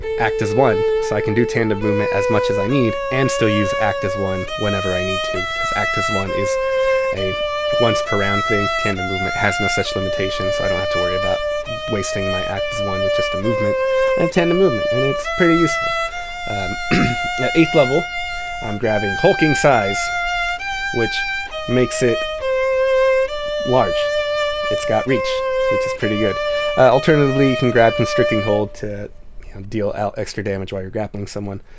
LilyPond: \new Staff \with { instrumentName = "violin" } { \time 4/4 \tempo 4 = 67 a'2 b'4 cis''4~ | cis''4 dis''4 e''4 c''4 | d''4 e''4 f''4 d''4~ | d''4 dis''4 d''4 c''4 |
d''4 e''4 f''2~ | f''4 g''4 f''4 g''4 | dis''4 c''4 d''2 | c''4 d''4 dis''4 d''4 | }